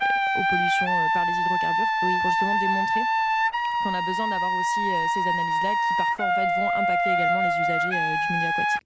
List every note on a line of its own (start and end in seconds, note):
0.00 0.85 G5
0.85 3.50 A5
3.52 6.17 A#5
6.18 7.90 F5
7.90 8.78 G#5